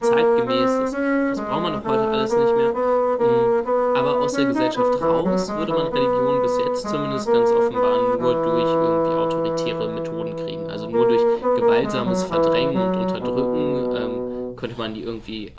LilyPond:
\new Staff \with { instrumentName = "bassoon" } { \time 4/4 \tempo 4 = 132 ais4 c'4 cis'4 gis4 | a4 ais4 b4 ais4 | b4. cis'8 dis'8 b8 e8 fis8 | gis8 e8 b2 gis4 |
ais4 b4 e2~ | e1 | ais4 b8 ais8 gis8 fis8 e4 | fis4 b,2. | }